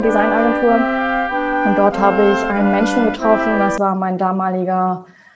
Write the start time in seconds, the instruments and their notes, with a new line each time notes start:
0.00 bassoon B3, clarinet D4, oboe G4, flute D5
0.64 clarinet C4, bassoon C4, flute E5
0.98 flute F5
1.27 bassoon B3, clarinet D4, flute G5
1.90 bassoon A3, clarinet C4, oboe C5, flute F5
2.53 bassoon G3, clarinet D4, oboe B4
3.17 bassoon C4, clarinet E4, oboe G4, flute E5
3.49 bassoon B3, flute D5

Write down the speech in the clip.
Designagentur und dort habe ich einen Menschen getroffen, das war mein damaliger